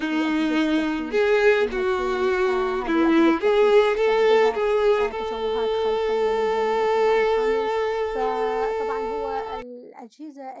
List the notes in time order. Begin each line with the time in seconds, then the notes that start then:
0.00 D#4
1.11 G#4
1.71 F#4
2.87 E4
3.40 G#4
3.96 A4
4.54 G#4
5.11 A4